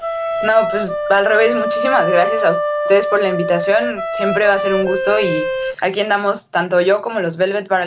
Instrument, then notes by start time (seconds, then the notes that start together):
clarinet
0.00 E5
0.86 D5
3.95 E5
4.41 D5
4.84 C5